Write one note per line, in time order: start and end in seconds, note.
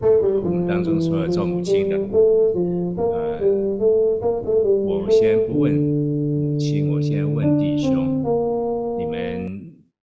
0.01 0.21 A3
0.21 0.42 G3
0.43 0.84 F3
0.84 1.26 E3
1.26 1.66 F3
1.66 2.08 G3
2.12 2.54 A3
2.54 2.96 F3
2.97 3.39 A#3
3.39 3.79 G3
3.79 4.21 A3
4.21 4.42 A#3
4.45 4.63 A3
4.63 5.06 G3
5.06 5.48 A3
5.51 7.41 D3
7.41 7.83 D4
7.83 8.23 C4
8.23 9.48 A#3